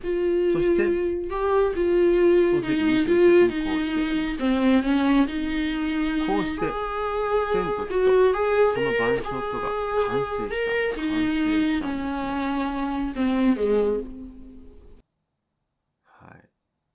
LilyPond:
\new Staff \with { instrumentName = "viola" } { \time 4/4 \tempo 4 = 137 f'2. g'4 | f'2 dis'4 f'4 | dis'2 c'4 cis'4 | dis'2. gis'4~ |
gis'2 fis'4 gis'4 | ais'4 gis'2. | ais'4 dis'2 cis'4~ | cis'2 c'4 gis4 | }